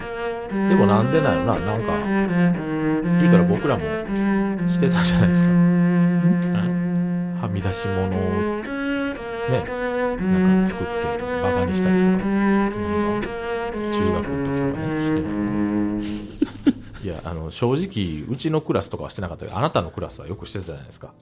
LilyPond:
\new Staff \with { instrumentName = "cello" } { \time 4/4 \tempo 4 = 118 ais4 g4 c'4 ais8 gis8 | g8 f8 dis4 f4 ais8 a8 | g4 f2.~ | f2. ais4 |
gis4 cis'4 ais4 b4 | fis4 ais4 b4 fis4 | g4 gis4 ais4 gis4 | cis4 dis4 gis,2 | }